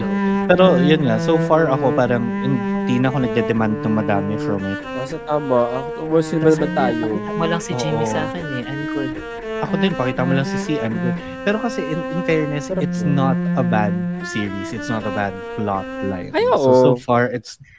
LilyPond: \new Staff \with { instrumentName = "cello" } { \time 4/4 \tempo 4 = 118 g4 f4 e4 d4 | g2 a4 d4~ | d4 d'8 c'8 ais2 | dis4 dis'4 gis4 ais4 |
c'8 d'8 dis'4 ais8 a8 g8 c'8 | f8 g8 a8 f8 c'2~ | c'4 f2. | f'8 e'8 d'8 c'8 ais4 c'4 | }